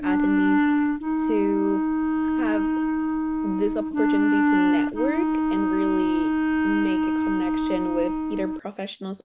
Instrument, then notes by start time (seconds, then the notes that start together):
clarinet
0.00 D4
0.98 D#4
3.92 D4
4.92 D#4